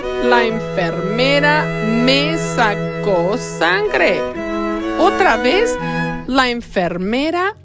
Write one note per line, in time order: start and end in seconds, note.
0.00 0.48 B3
0.00 0.49 F#4
0.00 4.79 B4
0.00 0.49 D#5
0.48 3.85 E3
0.48 3.86 G#4
0.48 3.85 E5
3.85 4.33 B3
3.85 4.33 F#4
3.85 4.33 D#5
4.33 4.82 G#3
4.33 5.29 E4
4.33 4.82 E5
4.79 5.28 A3
4.79 5.27 C#5
4.79 5.78 F#5
5.28 5.76 B3
5.28 5.77 D#4
5.28 6.25 B4
5.78 6.26 E3
5.78 6.27 B3
5.78 6.26 G#5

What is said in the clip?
la enfermera me sacó sangre. Otra vez la enfermera